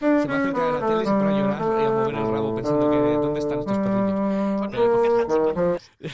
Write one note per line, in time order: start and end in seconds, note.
0.01 0.27 D4
0.27 0.53 C#4
0.53 0.79 B3
0.80 1.04 A3
1.04 1.56 G3
1.58 2.10 A3
2.10 2.62 A2
2.62 3.65 D3
3.65 4.70 G3
4.75 5.27 A#3
5.27 5.53 D#3
5.55 5.78 F3